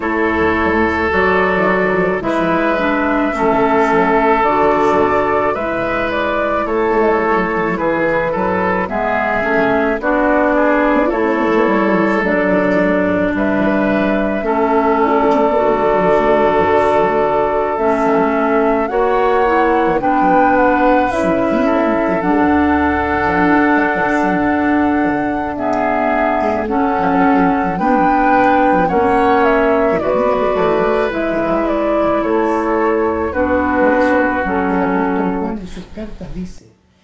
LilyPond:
<<
  \new Staff \with { instrumentName = "flute" } { \time 4/4 \tempo 4 = 54 cis''4 d''4 e''2 | d''4 e''8 d''8 cis''4 b'4 | e''4 d''4 cis''4 d''4 | e''4. d''2~ d''8 |
e''4 fis''4 g''8 fis''8 e''4 | fis''2. e''4 | fis''4 g''4 fis''8 e''8 d''4 | e''8 d''8 cis''4 b'4 a'4 | }
  \new Staff \with { instrumentName = "oboe" } { \time 4/4 a'2 b'4 a'4~ | a'4 b'4 a'4 gis'8 a'8 | gis'4 fis'8 gis'8 a'2 | b'4 a'2.~ |
a'4 cis''4 b'4. a'8~ | a'2. gis'4 | a'4 b'4 cis''4 b'4~ | b'4 a'4 fis'2 | }
  \new Staff \with { instrumentName = "clarinet" } { \time 4/4 e'4 fis'4 e'8 d'8 cis'4 | fis'4 e'2. | b8 cis'8 d'4 e'4 d'4~ | d'4 cis'4 fis'2 |
cis'4 fis'8 e'8 d'4 e'4 | d'2. b4 | cis'4 d'4 cis'4 fis'4 | e'2 d'4 cis'4 | }
  \new Staff \with { instrumentName = "bassoon" } { \time 4/4 a4 fis4 gis4 a4 | d4 gis4 a4 e8 fis8 | gis8 a8 b4 a8 g8 fis4 | g4 a4 d2 |
a4 ais4 b4 cis'4 | d'1 | cis'4 b4 ais4 b8 a8 | gis4 a4 b4 fis4 | }
>>